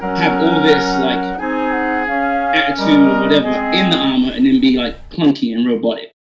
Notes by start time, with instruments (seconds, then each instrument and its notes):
0.00 bassoon F#3, clarinet C#4, oboe A#4, flute F#5
1.37 bassoon C4, clarinet D#4, oboe G#4, flute G#5
1.71 flute F#5
2.06 clarinet C#4, bassoon C#4, flute F5
2.77 bassoon G3, oboe A#4, flute D#5
3.43 bassoon G#3, clarinet C4, oboe G#4